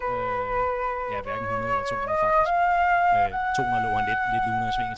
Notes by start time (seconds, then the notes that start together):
0.00 B4
1.25 C#5
2.07 D#5
2.45 F5
3.30 F#5